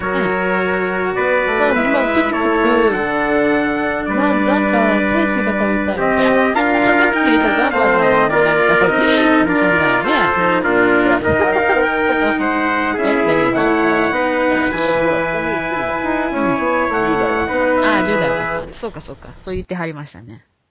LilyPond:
<<
  \new Staff \with { instrumentName = "trumpet" } { \time 4/4 \tempo 4 = 103 cis''2 d''4 e''4 | cis''4 fis''2 d''4~ | d''2~ d''16 dis''4 f''8.~ | f''16 g''4 f''8 dis''8 d''4 dis''8.~ |
dis''16 d''4 c''4 ais'4 dis''8 f''16~ | f''16 g''4 fis''4 e''4 fis''8.~ | fis''4~ fis''16 gis''2~ gis''8.~ | gis''4 fis''4. e''4. | }
  \new Staff \with { instrumentName = "trumpet" } { \time 4/4 ais'2 b'2 | a'2. b'4~ | b'2~ b'16 g'4 ais'8.~ | ais'4~ ais'16 c''4 ais'4. a'16~ |
a'16 ais'4 a'4 f'4 ais'8.~ | ais'4~ ais'16 c''4 gis'4 cis''8.~ | cis''16 b'2.~ b'8. | cis''2 b'2 | }
  \new Staff \with { instrumentName = "cello" } { \time 4/4 fis'2. e'4~ | e'4 d'2.~ | d'2~ d'16 c'4 f'8.~ | f'16 dis'8 d'8 c'4 f'4 dis'8.~ |
dis'16 f'4. dis'8 d'4 dis'8.~ | dis'2~ dis'16 e'4.~ e'16~ | e'16 dis'4 e'2~ e'8.~ | e'2 dis'4 gis'4 | }
  \new Staff \with { instrumentName = "bassoon" } { \time 4/4 fis2 b8 a8 gis4 | a4 d2 g4~ | g2~ g16 c'4 d'8.~ | d'16 dis'4 a4 ais4 c'8.~ |
c'16 d'8 dis'8 f'8 f8 ais,4 dis8.~ | dis4~ dis16 gis4 cis'8 b8 a8.~ | a16 b4 e4.~ e16 e'8 dis'8 | cis'8 b8 a4 b4 e4 | }
>>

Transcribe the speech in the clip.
ねちょっと待ってね。なんか今、とにかく、な、なんか、精子が食べたいみたいな。そんなこと言ったらバンバンさんがもうなんか、もうそんなね。いや、あの、え何あ何の、だってほら、公言してるじゃない。うん。10代はあかん。ああ、10代はあかん。そうかそうか。そう言ってはりましたね。